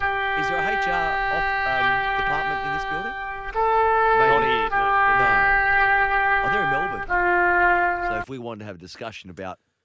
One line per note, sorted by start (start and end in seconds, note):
0.00 3.52 G4
3.54 4.70 A4
4.70 7.05 G4
7.08 8.24 F4